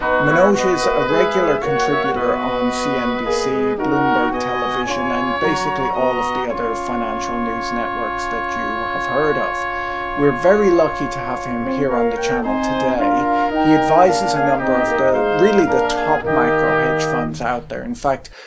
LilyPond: <<
  \new Staff \with { instrumentName = "flute" } { \time 4/4 \tempo 4 = 111 b'8 cis''8 dis''4 e''4 fis''8 e''16 fis''16 | dis''2. fis''4 | gis''2 ais''2 | gis''1~ |
gis''1~ | gis''2 f''8 g''8 gis''4 | f''4 g''4 f''4 dis''4 | f''2 dis''2 | }
  \new Staff \with { instrumentName = "oboe" } { \time 4/4 fis'4 b'2 cis''4 | b'2. ais'4 | dis''4 cis''2 dis''4 | cis''1~ |
cis''1~ | cis''2. c''4 | ais'2~ ais'8 gis'8 g'4 | c''4 ais'8 gis'8 g'2 | }
  \new Staff \with { instrumentName = "trombone" } { \time 4/4 dis'8 e'8 fis'4 gis'4 fis'4~ | fis'2 gis'4 fis'4~ | fis'4 f'4 fis'2 | f'1~ |
f'1~ | f'2 ais'4 dis'4 | f'4 dis'4 d'4 dis'4~ | dis'4 d'4 ais2 | }
  \new Staff \with { instrumentName = "tuba" } { \time 4/4 b4. ais8 gis4 ais4 | b2 ais8 gis8 dis'4 | b4 cis'4 fis4 b4 | cis'1~ |
cis'1~ | cis'4. c'8 ais4 c'4 | d'4 dis'4 ais4 c'8 ais8 | gis4 ais4 dis2 | }
>>